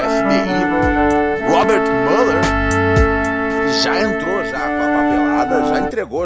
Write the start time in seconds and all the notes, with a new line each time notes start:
0.00 A3 C#4 A4 E5
0.23 G3
0.44 F#3 D4 F#5
0.68 E3
0.93 D3
1.38 A3 C#4 E5
4.53 D4 F#5
5.43 D3 C4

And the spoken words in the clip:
FBI, Robert Mueller, ele já entrou já com a papelada, já entregou